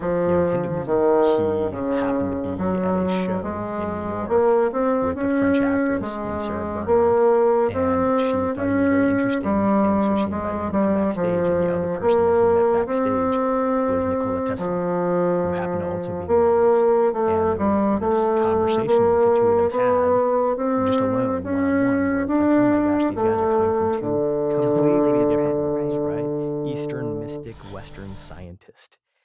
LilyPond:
\new Staff \with { instrumentName = "bassoon" } { \time 4/4 \tempo 4 = 70 f4 dis4 cis4 fis4 | gis4 ais8 c'8 cis'4 gis4 | ais4 c'4 cis'4 g4 | gis8 g8 f4 ais4 c'4~ |
c'4 f2 ais4 | a8 g8 a4 ais4 b4 | c'4 cis'4 d'4 a4 | d1 | }